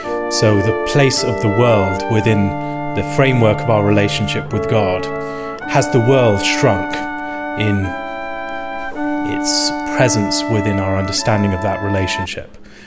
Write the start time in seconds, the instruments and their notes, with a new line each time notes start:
0.00 tuba A#3, trombone D4, horn F4, trumpet D5
0.59 tuba A3
1.16 tuba G3, horn A#4, trumpet E5
1.70 trumpet F5
1.98 trumpet G5
2.25 tuba D3, horn A4, trumpet F5
4.49 tuba A3, trombone C#4, trumpet E5
5.60 tuba D4, trombone D4, trumpet F#5
7.80 tuba C#4, trombone E4, trumpet G5
8.93 tuba D4, trombone D4, trumpet F#5
10.06 trumpet E5
11.14 tuba C#4, trombone E4, trumpet A5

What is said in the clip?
So, the place of the world within the framework of our relationship with God has the world shrunk in its presence within our understanding of that relationship.